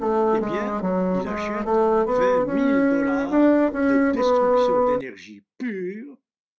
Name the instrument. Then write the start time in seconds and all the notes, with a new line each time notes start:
bassoon
0.00 A3
0.40 G#3
0.81 F#3
1.25 G#3
1.64 A3
2.05 B3
2.45 C#4
3.30 D4
3.73 C#4
4.15 B3